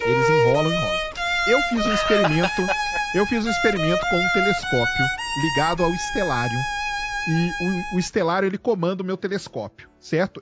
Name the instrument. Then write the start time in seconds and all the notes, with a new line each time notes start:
violin
0.00 A#4
0.54 D#5
1.16 F5
1.77 D#5
2.28 G#5
3.46 F5
3.76 D#5
4.01 F5
4.62 F#5
5.17 A#5
5.77 G#5